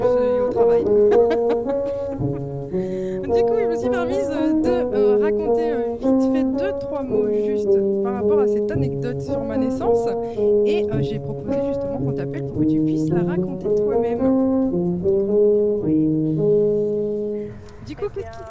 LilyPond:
\new Staff \with { instrumentName = "tuba" } { \time 4/4 \tempo 4 = 110 b4 ais8 gis8 ais4 cis'4 | cis4 fis4 ais4 b8 cis'8 | dis'8 b8 gis4 ais4 c'4 | cis'4 gis4 g4 gis4 |
cis4 cis'8 c'8 ais4 gis4 | cis4 cis'4 cis4 dis4 | f8 fis8 gis8 ais8 c'4 f8 g8 | gis4 dis4 gis2 | }